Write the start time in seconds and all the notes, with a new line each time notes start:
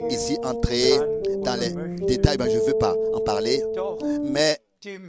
0.00 A#3
0.81 A3
1.20 G3
1.60 F3
2.00 G3
2.41 A3
4.00 D4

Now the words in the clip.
ici entrer dans les détails, ben, je ne veux pas en parler, mais